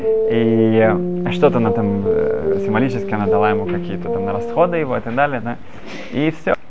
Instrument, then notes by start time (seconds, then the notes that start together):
tuba
0.00 A3
0.81 F3
1.61 A#3
2.02 A3
2.41 G3
3.24 A3
3.64 F3
4.04 A#3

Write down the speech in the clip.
и что-то она там э, символически она дала ему какие-то там на расходы его и так далее, да. И все.